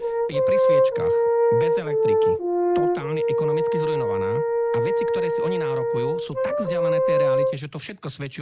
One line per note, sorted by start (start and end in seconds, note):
0.00 0.30 A#4
0.33 0.91 C5
0.91 1.82 A#4
1.83 2.39 A4
2.39 2.99 F4
3.01 6.33 A#4
6.33 6.48 C5
6.48 6.64 D5
6.65 7.56 C5